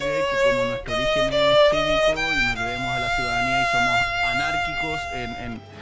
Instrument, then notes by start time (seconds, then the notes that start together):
violin
0.00 C#5
0.87 D#5
1.31 D5
1.72 D#5
2.16 G5
2.55 F5